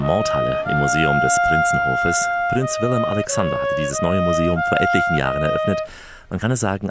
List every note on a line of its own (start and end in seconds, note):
0.00 0.64 D#5
0.64 2.60 F5
2.60 3.25 D#5
3.28 3.92 C#5
3.92 4.55 D#5
4.55 5.20 F5
5.21 5.86 D#5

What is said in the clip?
Mordhalle im Museum des Prinzenhofes. Prinz Wilhelm Alexander hatte dieses neue Museum vor etlichen Jahren eröffnet. Man kann es sagen,